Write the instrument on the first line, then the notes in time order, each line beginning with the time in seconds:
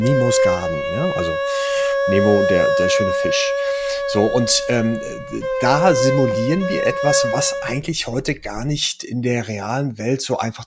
violin
0.00 C5
0.59 C#5
5.40 C5
6.59 C#5